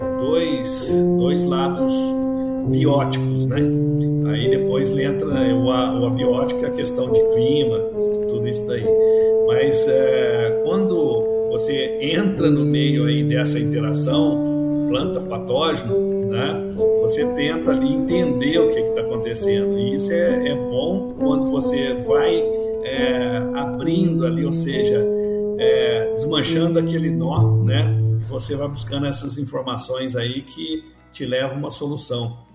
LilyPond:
\new Staff \with { instrumentName = "tuba" } { \time 4/4 \tempo 4 = 68 c'4 f4 c'4 c4 | d4 g4 c'4 b4 | a4 gis4 a2~ | a2 d2 |
d'4 fis4 g4 a8 b8 | c'8 b8 a4 g4 b4 | c'8 b8 a4 b4 e4 | gis4 a4 e4 a,4 | }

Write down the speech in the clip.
dois, dois lados bióticos, né? Aí depois entra o, o abiótico, a questão de clima, tudo isso daí. Mas é, quando você entra no meio aí dessa interação, planta patógeno, né? Você tenta ali entender o que está acontecendo. E isso é, é, bom quando você vai é, abrindo ali, ou seja, é, desmanchando aquele nó, né? E você vai buscando essas informações aí que te levam a uma solução.